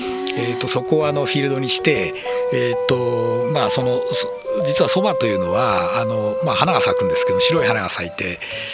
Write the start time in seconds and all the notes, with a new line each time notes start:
0.00 F#4
2.22 B4
4.44 C5
6.66 B4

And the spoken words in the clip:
えー、とそこをあのフィールドにして、えーとまあ、その実はそばというのはあの、まあ、花が咲くんですけど白い花が咲いて、